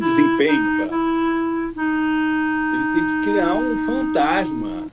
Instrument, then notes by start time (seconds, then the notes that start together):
clarinet
0.00 E4
0.45 D#4
0.88 E4
1.74 D#4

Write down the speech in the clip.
desempenho para. Ele tem que criar um fantasma,